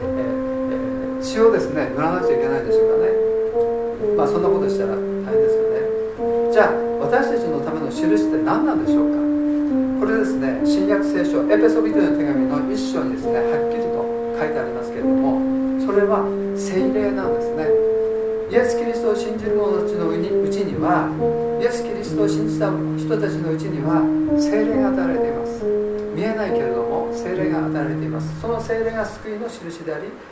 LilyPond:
\new Staff \with { instrumentName = "tuba" } { \time 4/4 \tempo 4 = 68 c'2~ c'8 ais8 a4 | ais8 gis8 g4 a4 ais4~ | ais4 dis'4 d'4 c'4 | d'4 dis'8 d'8 c'4 ais4~ |
ais4 c'4 g4 c'8 ais8 | a4 ais4 gis4 g8 dis8 | ais4 dis2 dis'8 d'8 | c'8 ais8 gis4 ais4 dis4 | }